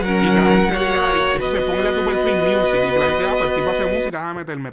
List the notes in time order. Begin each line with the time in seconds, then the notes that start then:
0.00 F#3 C#4 A#4 F#5
0.70 A#3 F#4 C#5
1.38 B3 B4 D#5